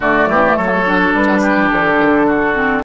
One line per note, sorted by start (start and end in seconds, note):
0.00 0.28 D3
0.00 0.85 A3
0.00 0.28 F#4
0.00 0.56 D5
0.28 0.56 E3
0.28 0.56 G4
0.56 1.13 F#3
0.56 1.41 A4
0.56 1.13 C#5
0.85 2.55 D4
1.13 1.70 G3
1.13 1.68 B4
1.41 2.26 G4
1.68 2.83 D3
1.68 2.81 A4
2.26 2.83 F#4
2.55 2.83 C4